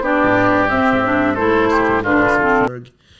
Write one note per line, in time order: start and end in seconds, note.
0.00 0.67 B3
0.00 0.69 D4
0.00 1.34 G4
0.00 0.69 D5
0.69 1.36 C4
0.69 1.03 C4
0.69 1.35 E5
1.04 1.37 D4
1.34 2.02 A3
1.34 2.04 E4
1.34 1.67 A4
1.34 2.02 C5
1.71 2.03 G4
2.02 2.67 D3
2.02 2.38 D4
2.02 2.67 F4
2.02 2.35 B4
2.35 2.67 C4
2.35 2.67 A4